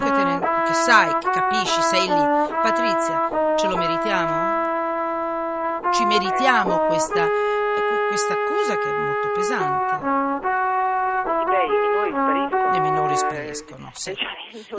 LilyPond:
\new Staff \with { instrumentName = "trombone" } { \time 4/4 \tempo 4 = 144 cis'4 e'2 fis'4 | e'4 d'4 e'2 | dis'4 e'2.~ | e'2 f'4 fis'4 |
dis'4 gis'2.~ | gis'2. fis'4 | cis'4 fis'2 e'8 fis'8 | gis'4 cis'4 fis'2 | }